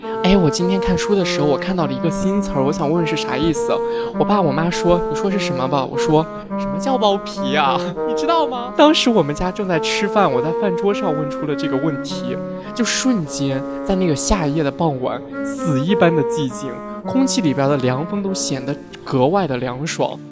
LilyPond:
\new Staff \with { instrumentName = "bassoon" } { \time 4/4 \tempo 4 = 102 a4 ais4 f4 g4~ | g4 a4 ais4 g4 | a4 f4 ais8 gis8 g4 | gis8 g8 f8 dis4 gis4.~ |
gis8 a4 ais4 c'4 cis'8~ | cis'8 fis4 gis4 cis4.~ | cis2 cis'8 c'8 ais4 | gis4 fis4 gis4 cis4 | }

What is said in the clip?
：“哎，我今天看书的时候，我看到了一个新词儿，我想问问是啥意思。”我爸我妈说：“你说是什么吧？”我说：“什么叫包皮啊？你知道吗？”当时我们家正在吃饭，我在饭桌上问出了这个问题，就瞬间在那个夏夜的傍晚，死一般的寂静。空气里边的凉风都显得格外的凉爽。